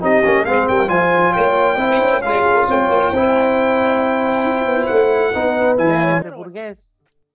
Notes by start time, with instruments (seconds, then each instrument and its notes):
0.00 tuba C4, trombone D#4, horn G4, trumpet D#5
0.24 tuba A#3, trombone C#4
0.44 tuba G#3, trombone C4, horn G#4, trumpet F5
0.68 tuba G3, horn A#4, trumpet G5
0.87 tuba F3, trombone F4, horn C5, trumpet G#5
1.33 tuba A#3, horn C#5, trumpet G5
1.76 tuba C4, trombone E4, horn C5
2.00 tuba C#4
2.21 trombone F4, horn G#4, trumpet F5
2.67 tuba C4, horn C#5, trumpet G5
2.89 tuba A#3
3.11 tuba C4, trombone E4, horn C5
4.66 tuba B3
4.86 tuba A3, trumpet F#5
5.34 tuba B3, trombone D#4, horn B4
5.77 tuba E3, trombone E4, trumpet G#5
6.00 horn C#5